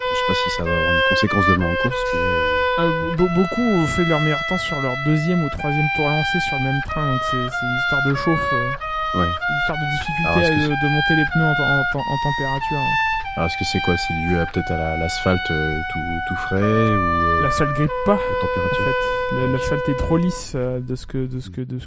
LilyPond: \new Staff \with { instrumentName = "oboe" } { \time 4/4 \tempo 4 = 94 b'4 c''4 d''8 c''8 b'4~ | b'4 e''2.~ | e''8. g''2 dis''4 f''16~ | f''8. cis''4 dis''4 f''8 fis''8 gis''16~ |
gis''8. g''4 f''4 ais''4 a''16~ | a''8. g''2 fis''4~ fis''16~ | fis''2 d''2 | b'1 | }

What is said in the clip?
Alors, je sais pas si ça va avoir une conséquence demain en course mais euh, beaucoup ont fait leur meilleur temps sur leur deuxième ou troisième tour lancé sur le même train donc c'est c'est une histoire de chauffe. Ouais. C'est une histoire de difficulté de, de, monter les pneus en, en, en température. Alors est-ce que c'est quoi? C'est dû à peut-être à l'asphalte euh, tout, tout frais ou euh, L'asphalte grippe pas. température. En fait, l'asphalte est trop lisse euh, de ce que de ce que de ce